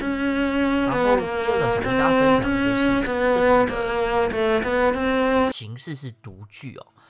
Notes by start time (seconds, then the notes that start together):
0.00 C#4
0.91 B3
1.18 A#3
1.84 C4
2.42 C#4
3.05 B3
3.68 A#3
4.31 A3
4.63 B3
4.93 C4